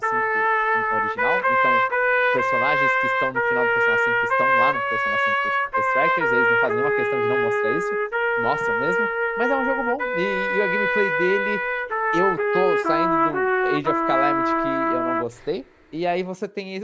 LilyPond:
\new Staff \with { instrumentName = "trumpet" } { \time 4/4 \tempo 4 = 126 a'2~ a'8 b'8 c''4 | b'4 c''2 ais'4~ | ais'4 c''4 cis''2 | c''4 ais'4 gis'2~ |
gis'4 ais'2.~ | ais'4 b'2.~ | b'4 a'4 gis'4 e'4 | fis'4 e'2. | }